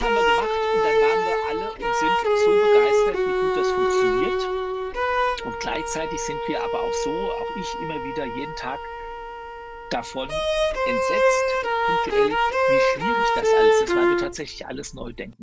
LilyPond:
\new Staff \with { instrumentName = "violin" } { \time 4/4 \tempo 4 = 134 ais'4 a'2. | ais'4 gis'2 fis'4~ | fis'2. b'4 | ais'1~ |
ais'1~ | ais'2. dis''4 | c''2 ais'4 gis'8 ais'8 | c''4 ais'4 a'4 f'4 | }